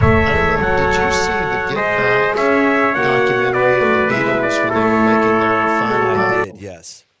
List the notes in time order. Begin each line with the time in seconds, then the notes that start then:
0.00 A3 A4 C#5 E5
0.29 G#3
0.58 F#3 F#5
1.74 G#3 G#4 C5 D#5
2.35 C#4 C#5 E5
2.94 A#3 F#4 F#5
3.52 B3 B4 D5
3.80 A3
4.10 G#3 E4 E5
4.41 D5
4.69 A3 A4 C#5
5.88 G#3 F#4
6.15 F#3 D5